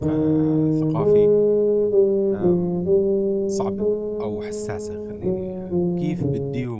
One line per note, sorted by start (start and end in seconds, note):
0.01 0.96 D#3
0.98 1.90 G#3
1.90 2.38 G3
2.41 2.85 F3
2.85 3.78 G3
3.78 5.21 G#3
5.23 5.71 F#3
5.71 6.18 F3
6.20 6.65 C#3